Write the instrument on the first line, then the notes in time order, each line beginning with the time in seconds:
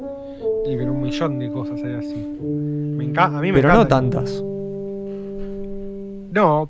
tuba
0.00 C#4
0.40 A3
0.79 D4
2.39 D3
3.95 G3